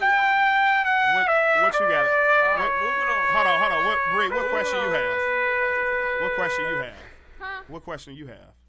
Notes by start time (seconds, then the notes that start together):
0.00 G5
0.85 F#5
1.27 E5
1.72 D5
2.57 C#5
4.30 B4